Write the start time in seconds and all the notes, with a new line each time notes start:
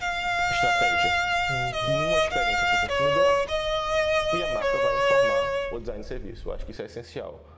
0.00 F5
1.72 D#5
2.30 F5
2.88 C#5
3.48 D#5
4.61 C#5